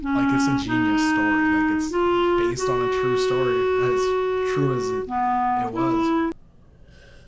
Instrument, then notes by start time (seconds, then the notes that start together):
clarinet
0.00 C#4
0.66 D#4
1.89 F4
2.56 F#4
5.06 B3
5.73 E4